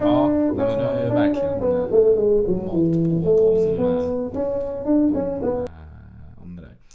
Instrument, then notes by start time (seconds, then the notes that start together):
tuba
0.00 D4
0.57 C#4
1.09 D4
1.33 C#4
1.60 B3
1.91 A3
2.16 G#3
2.47 F#3
2.72 E3
3.24 A3
3.77 B3
4.34 C#4
4.85 D4
5.14 C#4
5.42 B3